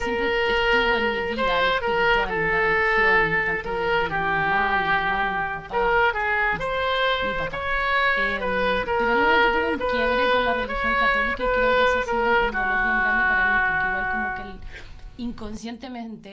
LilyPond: \new Staff \with { instrumentName = "oboe" } { \time 4/4 \tempo 4 = 132 ais'2. c''4 | ais'4 a'2. | ais'4 g'2.~ | g'8 ais'4 gis'4 c''4.~ |
c''8 cis''2 b'4 ais'8~ | ais'4. b'2 cis''8~ | cis''4 b'4. ais'4 fis'8~ | fis'1 | }